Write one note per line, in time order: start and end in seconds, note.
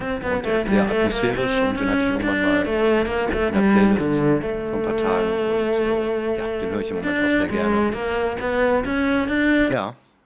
0.00 0.21 C4
0.21 0.44 B3
0.44 0.66 A3
0.67 0.89 G3
0.89 1.10 A3
1.10 1.33 A#3
1.37 1.75 C4
1.75 2.19 C#4
2.22 2.65 D4
2.65 3.05 A3
3.05 3.27 A#3
3.33 3.52 A3
3.52 3.96 G3
3.98 4.41 D3
4.41 7.02 A3
7.02 7.46 D4
7.50 7.92 G#3
7.92 8.36 A#3
8.40 8.84 B3
8.84 9.27 C#4
9.27 9.72 D4